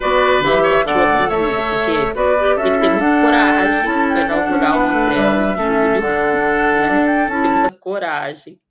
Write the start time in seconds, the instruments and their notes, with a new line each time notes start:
0.00 bassoon B3, clarinet F#4, oboe B4, flute D5
0.42 bassoon E3, clarinet G4, flute E5
0.62 oboe C#5
0.84 bassoon D3, clarinet A4, oboe D5, flute F#5
1.28 bassoon A3, oboe C#5, flute E5
2.14 bassoon B3, clarinet F#4, oboe B4, flute D5
2.39 clarinet G4
2.55 bassoon C#4, clarinet F#4, oboe A4, flute E5
2.78 clarinet E4
2.98 bassoon D4, clarinet D4, flute F#5
3.64 flute G5
3.82 bassoon C#4, clarinet E4, flute A5
4.09 flute G5
4.29 bassoon D4, clarinet D4, flute F#5
4.49 bassoon C#4
4.71 bassoon B3, oboe B4
4.92 bassoon A3
5.14 bassoon G3, flute E5
5.56 bassoon A3, clarinet C#4, oboe A4
6.00 bassoon D3, clarinet D4, flute F#5
6.86 bassoon D4
7.06 flute G5
7.28 bassoon C#4, clarinet E4, flute A5